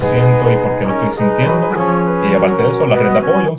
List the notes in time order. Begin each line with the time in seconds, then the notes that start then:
0.00 G#3 B3 D#4 G#4
0.86 C#4 A#4
1.15 D#4 G#4 B4
1.43 F#3
1.75 F3 C#4 C#5
2.05 B4
2.31 F#3 F#4 A#4
2.91 B3 D#5
3.20 C#4 G#5